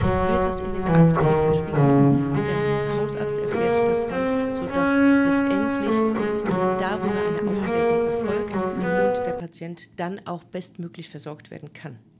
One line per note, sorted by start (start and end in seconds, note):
0.01 0.87 F#3
0.87 1.17 E3
1.21 1.76 D#3
1.76 2.34 C#3
2.34 3.52 G#3
3.53 4.09 A#3
4.09 4.68 C4
4.69 5.86 C#4
5.86 6.16 A3
6.17 6.47 G#3
6.49 7.06 F#3
7.06 7.65 G#3
7.66 8.24 A#3
8.24 8.53 G#3
8.53 8.82 F#3
8.82 9.40 B3